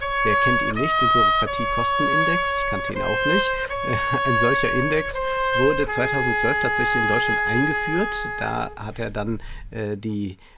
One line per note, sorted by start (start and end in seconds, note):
0.00 0.73 C#5
0.75 1.46 D#5
1.46 2.92 C#5
2.94 3.68 C5
3.69 5.13 C#5
5.13 5.86 C5
5.87 8.79 G#4